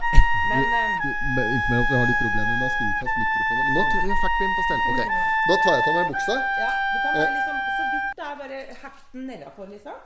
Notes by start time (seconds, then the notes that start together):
0.00 A#5
0.98 G#5
3.05 A5
4.07 A#5
5.08 A5
6.12 G5